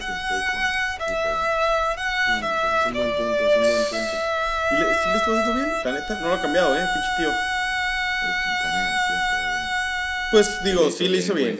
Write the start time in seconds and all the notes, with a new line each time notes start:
0.00 F#5
0.99 E5
1.96 F#5
2.41 E5
2.94 D5
3.92 E5
5.86 F#5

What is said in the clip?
Sin Saquon, es el pedo. Bueno, es un buen punto, es un buen punto. ¿Y le, sí le estuvo haciendo bien? La neta, no lo ha cambiado, ¿eh? Pinche tío. Pues está negación todavía. Pues digo, sí le hizo bien.